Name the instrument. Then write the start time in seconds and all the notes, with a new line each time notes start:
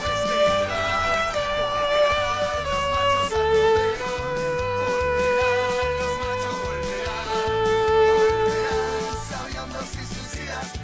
violin
0.00 D5
0.69 E5
1.33 D5
2.64 C#5
3.29 A4
3.99 B4
7.25 A4